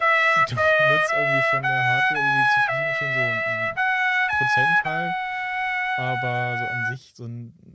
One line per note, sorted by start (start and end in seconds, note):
0.00 0.50 E5
0.56 1.08 D#5
1.08 1.61 E5
1.62 2.15 F#5
2.15 2.67 G#5
2.67 3.75 E5
3.76 4.28 F#5
4.28 4.82 G#5
4.84 6.96 F#5